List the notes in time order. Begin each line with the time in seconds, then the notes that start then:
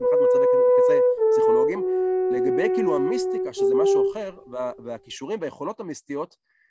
0.00 B4
1.17 A4
1.74 F#4
3.56 G4